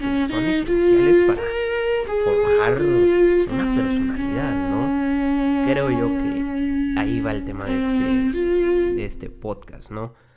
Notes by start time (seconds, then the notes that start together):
0.00 C#4
0.29 D#4
0.67 F4
1.36 A#4
2.06 G#4
2.77 F4
3.48 C4
4.16 C#4
7.65 C4
8.33 F4